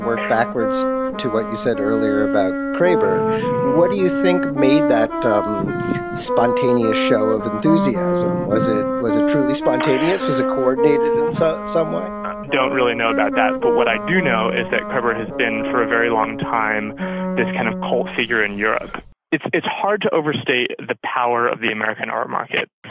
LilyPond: \new Staff \with { instrumentName = "bassoon" } { \time 4/4 \tempo 4 = 106 gis4 c'4 gis4 cis'4~ | cis'4 a4 b4 cis'4 | d'4 e'4 f'4 b4 | c'4 gis8 g8 f4 c'4 |
d'4 dis'4 c'4 ais4 | gis2 cis4 cis'8 c'8 | ais8 gis8 fis4 gis4 cis4~ | cis2 fis2 | }